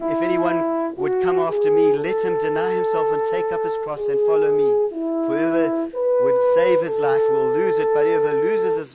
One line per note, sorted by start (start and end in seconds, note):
0.00 0.95 E4
0.97 1.47 F#4
1.48 1.97 G#4
1.97 3.93 A4
3.94 4.91 G#4
4.91 5.89 E4
5.93 6.86 B4
6.86 8.83 A4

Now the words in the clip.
if anyone would come after me, let him deny himself and take up his cross and follow me. For whoever would save his life will lose it, but whoever loses his